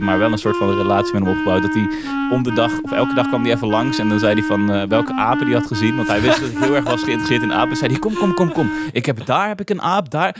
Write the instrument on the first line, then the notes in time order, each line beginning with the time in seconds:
clarinet
0.00 D#4
0.42 F4
1.21 D#4
2.02 C#4
2.45 D#4
2.83 C#4
3.66 D#4
4.87 D4
5.05 C4
5.27 D4
5.69 D#4
6.50 D4
6.86 D#4
8.12 F4
8.52 D#4